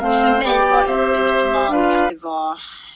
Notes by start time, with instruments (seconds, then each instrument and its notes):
0.00 bassoon A3, clarinet C4, oboe C5, flute F5
0.42 bassoon B3, clarinet G4, oboe D5, flute G5
0.87 bassoon C4, oboe C5, flute E5
1.67 bassoon D4, clarinet F4, oboe B4, flute F5